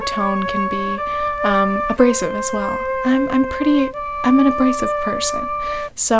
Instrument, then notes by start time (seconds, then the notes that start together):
flute
0.00 C#5
0.97 D5
1.97 C5
3.93 D5